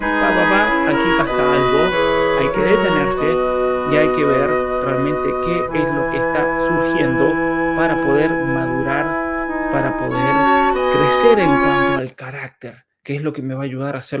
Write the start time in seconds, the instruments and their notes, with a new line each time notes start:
0.00 bassoon G#3, clarinet D#4, oboe G#4, flute B4
0.61 bassoon C#3, clarinet E4
0.92 oboe A#4, flute C#5
1.26 bassoon B2, clarinet F#4, oboe B4, flute D#5
1.90 bassoon E3, clarinet G#4, flute C#5
2.52 bassoon F#3, clarinet F#4, oboe A#4
3.14 bassoon B2, oboe B4, flute D#5
5.66 bassoon E3, clarinet E4, flute G#5
8.84 bassoon E4
9.47 bassoon D#4
10.09 bassoon C#4, oboe C#5, flute A5
10.42 clarinet F#4
10.72 bassoon B3, oboe D#5, flute G#5
11.35 bassoon C#4, clarinet F4, oboe C#5